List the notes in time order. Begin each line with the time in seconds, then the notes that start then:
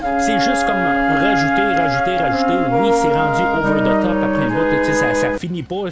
0.00 C#3 C#4 G#4 F5
1.78 C#4
2.30 C4
2.71 A#3 A#4
3.17 G#3
3.59 G3 D#4 D#5
4.06 C#5
4.48 G#3 G#4 B4